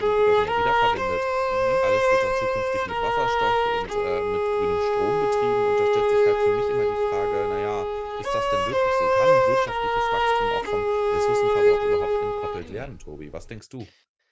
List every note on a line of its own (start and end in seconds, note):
0.00 0.47 G#4
0.47 0.95 A#4
0.97 2.88 C5
2.88 3.84 A#4
3.88 8.23 G#4
8.23 8.72 C#5
8.72 9.67 C5
9.67 10.64 A#4
10.65 12.59 G#4